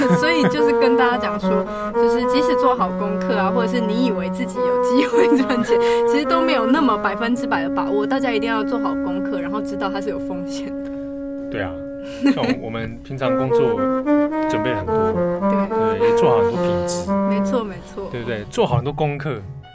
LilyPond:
\new Staff \with { instrumentName = "bassoon" } { \time 4/4 \tempo 4 = 109 b4 ais4 gis8 fis8 gis8 ais8 | b4 fis2.~ | fis16 b4 ais8 gis8 ais4 c'8.~ | c'16 gis4 cis'2~ cis'8.~ |
cis'1~ | cis'1 | c'8 ais8 c'8 d'8 dis'4 a8 f8 | g8 a8 ais4 f4 g4 | }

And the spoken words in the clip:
所以就是跟大家讲说，就是即使做好功课啊，或者是你以为自己有机会赚钱，其实都没有那么百分之百的把握。大家一定要做好功课，然后知道它是有风险的。对啊，像我 们平常工作准备了很多，对对对，也做好很多品质，没错没错，对不对？做好很多功课，